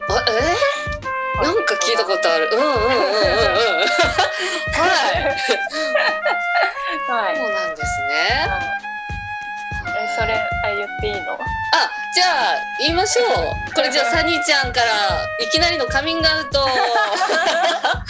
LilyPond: \new Staff \with { instrumentName = "trumpet" } { \time 4/4 \tempo 4 = 116 d''2 c''4 d''4 | dis''4 c''4 dis''4 f''4 | dis''2 g''4 dis''4 | f''4 cis''4 dis''4 f''4 |
g''4 gis''2 f''4~ | f''4 fis''4 a''4 gis''4~ | gis''4 fis''4 gis''8 fis''8 f''4 | fis''8 f''8 dis''2 cis''4 | }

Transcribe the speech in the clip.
あ、えー、なんか聞いたことある。うんうんうんうんうん。はい。はい。そうなんですね。え、それ、あ、言っていいの？あ、じゃあ、言いましょう。これじゃあ、サニーちゃんから、いきなりのカミングアウト。